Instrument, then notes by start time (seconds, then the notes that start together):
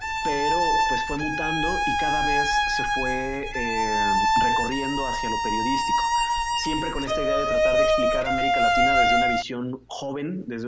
violin
0.00 A5
1.19 G#5
3.53 A5
4.71 A#5
7.06 D#5
8.25 F5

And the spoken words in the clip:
pero pues fue mutando y cada vez se fue eh, recorriendo hacia lo periodístico. Siempre con esta idea de tratar de explicar América Latina desde una visión joven, desde